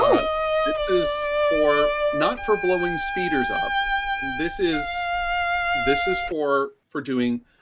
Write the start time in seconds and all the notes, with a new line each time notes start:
0.00 D#5
0.76 D5
2.36 G5
4.71 F5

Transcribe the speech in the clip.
Uh, this is for not for blowing speeders up. This is this is for for doing